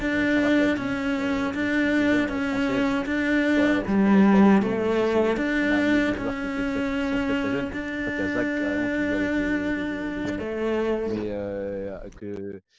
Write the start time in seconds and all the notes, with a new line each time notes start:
0.00 D4
0.76 C#4
1.54 D4
2.28 C#4
3.05 D4
3.87 G3
4.62 A3
5.37 D4
6.17 C#4
7.72 D4
10.38 A3